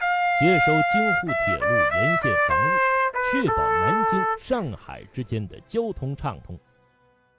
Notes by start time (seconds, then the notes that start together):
0.00 F5
1.27 E5
1.60 D5
1.90 E5
2.22 D5
2.49 C5
3.14 B4
3.46 A4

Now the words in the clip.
接收京沪铁路沿线防务，确保南京、上海之间的交通畅通。